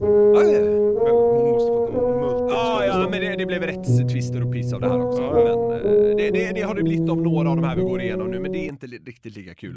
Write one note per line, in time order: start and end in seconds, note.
0.00 0.95 G#3
0.95 1.92 A#3
1.94 2.90 B3
2.91 3.87 F#3
3.87 4.81 B2
4.81 5.30 B3
5.32 5.80 A#3
5.83 6.30 G#3
6.30 6.76 F#3
6.76 7.73 E3
7.75 8.69 F#3